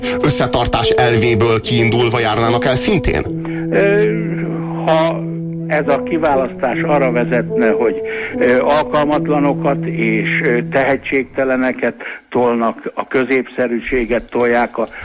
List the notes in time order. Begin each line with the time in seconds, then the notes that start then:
0.00 B3
0.79 A3
1.65 G#3
2.43 B3
3.25 E3
5.83 B3
6.32 F#3
6.70 E3
7.48 A3
8.33 B3
9.10 E3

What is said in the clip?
összetartás elvéből kiindulva járnának el szintén? Ö, ha ez a kiválasztás arra vezetne, hogy alkalmatlanokat és tehetségteleneket tolnak, a középszerűséget tolják a